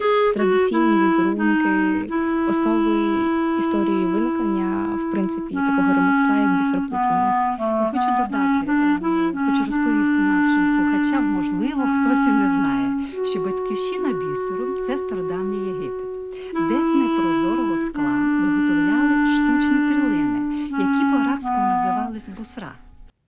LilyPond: \new Staff \with { instrumentName = "clarinet" } { \time 4/4 \tempo 4 = 87 gis'8 fis'8 e'4 dis'4 e'4~ | e'1 | cis'2 b4 a8 b8 | cis'8 d'8 e'8 cis'8 d'2~ |
d'4 cis'2 fis'4~ | fis'1 | e'2 d'2~ | d'2 cis'4 b4 | }